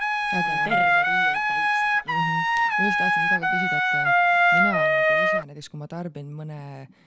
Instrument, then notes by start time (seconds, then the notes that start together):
trumpet
0.00 G#5
0.70 F5
1.03 F#5
1.34 G#5
2.07 A#5
2.70 G#5
3.41 F#5
4.05 F5
4.72 D#5